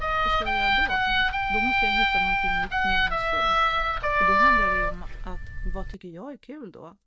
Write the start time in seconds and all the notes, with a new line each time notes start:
0.00 D#5
0.45 G5
0.88 F#5
1.32 G5
2.70 F#5
3.10 E5
4.02 D5